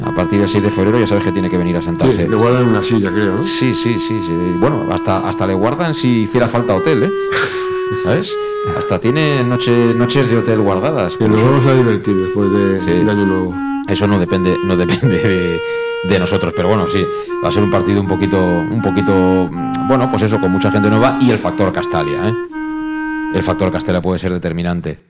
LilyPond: \new Staff \with { instrumentName = "clarinet" } { \time 4/4 \tempo 4 = 80 e'2. fis'4 | e'1~ | e'8. fis'16 g'4 fis'4 gis'4 | fis'2. f'4 |
fis'8 f'8 dis'4 cis'8 dis'8 f'4 | ais'2 gis'4 f'4 | dis'4 cis'4 c'4 cis'4~ | cis'8 dis'8 f'4 dis'2 | }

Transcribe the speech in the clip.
A partir del 6 de febrero ya sabes que tiene que venir a Sí, sentarse. le guardan una silla, creo, ¿no? Sí, sí, sí, sí. Bueno, hasta, hasta le guardan si hiciera falta hotel, ¿eh? ¿Sabes? Hasta tiene noche, noches de hotel guardadas. Que por nos eso- vamos a divertir después de, Sí. de Año Nuevo. Eso no depende, no depende de, de nosotros, pero bueno, sí, va a ser un partido un poquito, un poquito, mm, bueno, pues eso, con mucha gente nueva y el factor Castalia, ¿eh? El factor Castalia puede ser determinante.